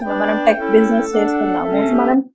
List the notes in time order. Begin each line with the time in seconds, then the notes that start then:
0.00 B3 D4 D5 G5
0.56 C#4 E4 A4
1.09 D4 F#5
1.62 A3 C#4 E5
1.91 G4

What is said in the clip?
ఉన్నాం మనం టెక్ బిజినెస్ చేస్తున్నాము మనం